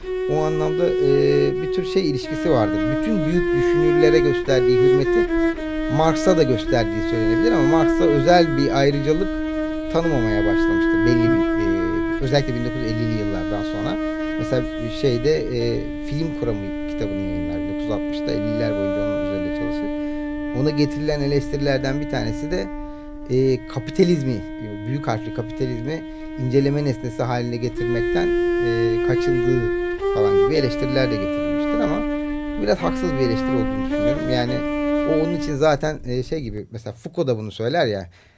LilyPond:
\new Staff \with { instrumentName = "viola" } { \time 4/4 \tempo 4 = 54 fis'2 dis'4 f'4 | fis'8 f'16 e'16 dis'4 e'2 | dis'4 e'2 dis'4~ | dis'2 d'2~ |
d'1~ | d'4 dis'2.~ | dis'4 f'2 g'8 d'8~ | d'4. c'4 d'16 dis'16 d'4 | }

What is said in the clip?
o anlamda e, bir tür şey ilişkisi vardır. Bütün büyük düşünürlere gösterdiği hürmeti Marx'a da gösterdiği söylenebilir ama Marx'a özel bir ayrıcalık tanımamaya başlamıştır. Belli bir e, özellikle 1950'li yıllardan sonra mesela şeyde e, film kuramı kitabını yayınlar 1960'da 50'ler boyunca onun üzerinde çalışır. Ona getirilen eleştirilerden bir tanesi de e, kapitalizmi, büyük harfli kapitalizmi inceleme nesnesi haline getirmekten e, kaçındığı falan gibi eleştiriler de getirilmiştir ama bu biraz haksız bir eleştiri olduğunu düşünüyorum. Yani o onun için zaten e, şey gibi mesela Foucault da bunu söyler ya